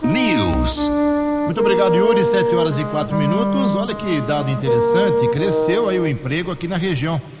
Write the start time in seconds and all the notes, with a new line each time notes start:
0.00 D#4
0.75 D4
1.55 A#3
2.69 G#3
3.09 G3
3.86 G#3
4.64 A#3
5.35 D#3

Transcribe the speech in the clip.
News. Muito obrigado, Yuri. Sete horas e quatro minutos. Olha que dado interessante. Cresceu aí o emprego aqui na região,